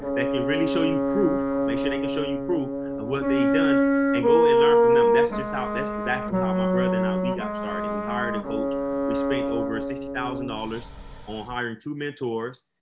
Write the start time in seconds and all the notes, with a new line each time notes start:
0.00 C#3
3.20 C#4
4.22 A#3
5.30 G#3
6.31 F#3
7.37 G#3
8.43 C#3